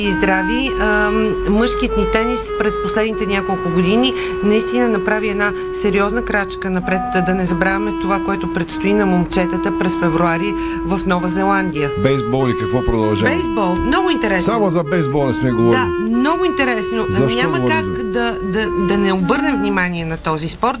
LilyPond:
\new Staff \with { instrumentName = "clarinet" } { \time 4/4 \tempo 4 = 97 dis'4 fis'4. gis'8 a'4 | gis'4 fis'2.~ | fis'2. b4 | e'2 dis'4 e'4~ |
e'2 dis'4 gis'4 | fis'4 e'2. | gis'8 dis'8 f'4 fis'2~ | fis'2 f'4 cis'4 | }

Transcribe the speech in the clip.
и здрави. А, мъжкият ни тенис през последните няколко години наистина направи една сериозна крачка напред. Да не забравяме това, което предстои на момчетата през февруари в Нова Зеландия. Бейсбол и какво продължава? Бейсбол, много интересно. Само за бейсбол не сме говорили. Да, много интересно. Защо Няма говорим как да, да, да не обърнем внимание на този спорт,